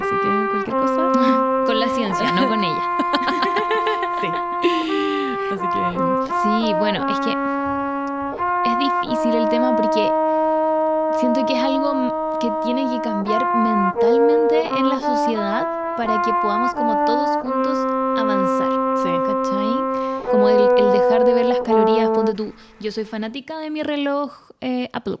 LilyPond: \new Staff \with { instrumentName = "trombone" } { \time 4/4 \tempo 4 = 86 g'4 c'2 f'4~ | f'2. g'4 | f'8 c'8 f'8 dis'8 cis'2 | f'4 dis'2.~ |
dis'2. f'4 | ais4 c'8 d'8 e'4 f'4 | d'4 c'2.~ | c'4 b2 a4 | }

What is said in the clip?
Así que cualquier cosa, Con la ciencia, no con ella. sí. Así que Sí, bueno, es que es difícil el tema porque siento que es algo que tiene que cambiar mentalmente en la sociedad para que podamos como todos juntos avanzar. sí. ¿Cachai? Como el, el dejar de ver las calorías. Ponte tú, yo soy fanática de mi reloj eh, Apple Watch.